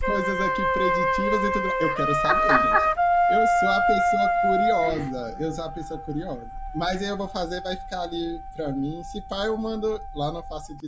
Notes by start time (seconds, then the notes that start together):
0.02 C5
1.95 D#5
2.96 F5
4.91 G5